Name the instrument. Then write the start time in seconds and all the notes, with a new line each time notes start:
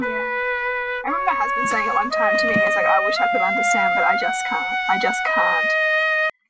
trumpet
0.01 B4
1.06 C#5
2.10 D#5
3.15 F5
4.20 F#5
5.26 D#5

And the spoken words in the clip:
Yeah. I remember my husband saying it one time to me, it's like, I wish I could understand, but I just can't. I just can't